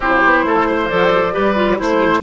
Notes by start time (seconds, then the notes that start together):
0.00 C4 E4 G4 C5
0.24 B3
0.45 A3 A4
0.67 C5
0.87 F3 A4 D5
1.32 G3 G4 B4
1.55 F4
1.77 A3 E4 C5